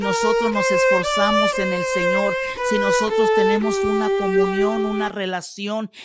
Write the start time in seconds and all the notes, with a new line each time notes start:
0.00 A#4
0.53 C5
1.03 D5
1.52 C5
2.56 B4
3.09 A4
3.61 G4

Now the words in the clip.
nosotros nos esforzamos en el Señor, si nosotros tenemos una comunión, una relación